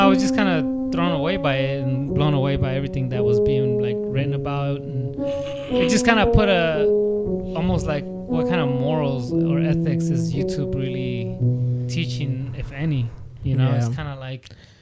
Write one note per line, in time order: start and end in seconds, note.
0.00 1.03 C4
1.03 2.06 C#4
2.08 3.11 F#3
3.12 4.16 G#3
4.17 5.17 C#3
5.17 5.68 C#4
5.70 6.21 B3
6.21 6.72 A#3
6.73 7.25 G#3
7.25 8.28 F#3
8.28 9.28 B3
9.28 10.31 E3
10.36 11.39 F#3
11.39 12.42 B2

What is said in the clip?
I was just kind of thrown away by it and blown away by everything that was being like written about, and it just kind of put a almost like what kind of morals or ethics is YouTube really teaching, if any? You know, it's kind of like